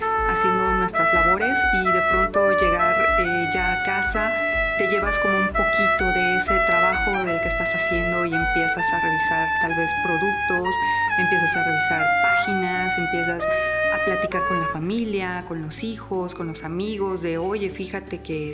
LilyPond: \new Staff \with { instrumentName = "trumpet" } { \time 4/4 \tempo 4 = 130 a'2 e''4 fis''4 | e''4 d''4 e''4 fis''4~ | fis''4 e''2 d''4 | e''4 fis''4 e''4 fis''8 g''16 e''16~ |
e''2 fis''4 a''4~ | a''4 gis''2 ais''4 | gis''4 fis''4 f''4 fis''4~ | fis''4 dis''2 cis''4 | }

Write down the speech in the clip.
haciendo nuestras labores y de pronto llegar eh, ya a casa te llevas como un poquito de ese trabajo del que estás haciendo y empiezas a revisar tal vez productos, empiezas a revisar páginas, empiezas a platicar con la familia, con los hijos, con los amigos de, oye, fíjate que